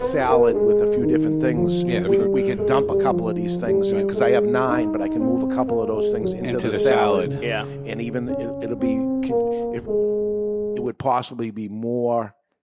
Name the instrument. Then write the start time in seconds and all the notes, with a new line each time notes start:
tuba
0.00 C4
0.28 A#3
0.53 G#3
1.01 D#3
1.56 F3
2.05 G3
2.57 G#3
2.89 G3
3.10 F3
3.65 G3
4.14 G#3
4.68 D#4
5.19 C4
5.68 A#3
5.92 G#3
6.21 F#3
6.73 G#3
7.25 C#3
8.28 C#4
8.79 C4
9.29 A#3
9.87 G#3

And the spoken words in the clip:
salad with a few different things. Yeah, we for- can, we can dump a couple of these things because I have nine, but I can move a couple of those things into, Into the, the salad. salad. Yeah. and even it, it'll be can, if it would possibly be more